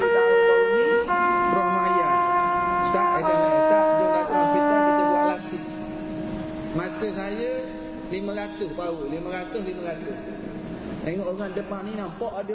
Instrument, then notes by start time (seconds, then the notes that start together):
trombone
0.00 A#4
1.07 F4
3.21 D#4
4.30 D4
5.35 D#4